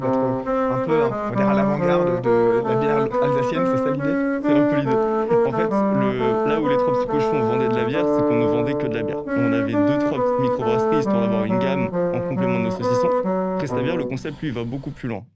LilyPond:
\new Staff \with { instrumentName = "bassoon" } { \time 4/4 \tempo 4 = 136 c4 c'4 ais8 gis8 g4 | f4 ais4 a4 b4 | c'4 cis'4 d'4 a4 | ais8 a8 g4 a4 b4 |
a2 d2~ | d4 cis'4 d'4 b4 | a4 g4 fis4 f4 | fis4 b4 fis4 b,4 | }